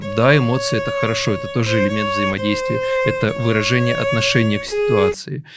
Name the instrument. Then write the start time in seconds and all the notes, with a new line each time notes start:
violin
0.01 C#5
1.65 C5
1.89 C#5
2.37 C5
3.27 C#5
4.70 G#4